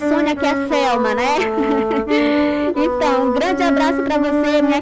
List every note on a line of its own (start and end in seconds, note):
0.00 0.34 D4
0.35 0.68 C#4
0.68 1.36 B3
1.37 2.05 A3
2.05 2.73 D4
2.74 3.42 B3
3.42 4.10 C#4
4.11 4.79 D4